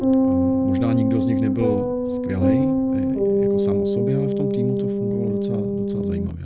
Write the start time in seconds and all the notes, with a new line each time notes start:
0.00 C4
1.59 B3
2.40 C4
3.14 G3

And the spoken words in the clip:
Možná nikdo z nich nebyl skvělý e, jako sám o sobě, ale v tom týmu to fungovalo docela, docela zajímavě.